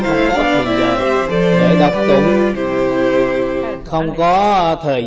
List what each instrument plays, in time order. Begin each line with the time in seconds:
0.00 cello A3, viola E4, violin C5 F5
0.34 cello B3, viola D4, violin D5
0.65 cello C4, viola E4, violin E5
0.97 viola G4, violin C5
1.27 cello F3, viola A4, violin D5
1.58 viola D4
1.90 cello G3, viola G4, violin B4
2.24 viola F4
2.53 cello C3, viola E4, violin G4 C5